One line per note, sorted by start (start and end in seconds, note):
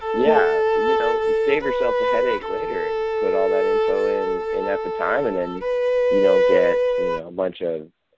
0.00 1.60 A4
1.60 2.40 B4
2.41 5.60 A4
5.60 7.20 B4